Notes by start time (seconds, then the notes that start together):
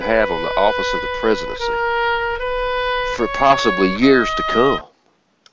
0.00 B4
1.59 A#4
2.39 B4
3.17 C#5
4.01 D#5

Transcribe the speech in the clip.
have on the office of the presidency for possibly years to come?